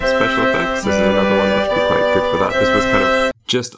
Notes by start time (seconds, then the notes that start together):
0.00 C4 G4 C5 E5
0.81 G3 B4 D5
1.66 B3 D5
2.49 C4 C5 E5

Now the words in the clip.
special effects, this is another one which would be quite good for that. This was kind of just